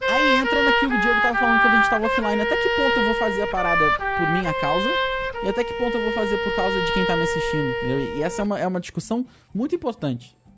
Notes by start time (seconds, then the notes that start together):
0.01 C5
0.43 A#4
0.89 G#4
1.33 G4
2.02 C5
2.21 A#4
3.56 D5
3.99 G4
4.43 C5
5.33 A#4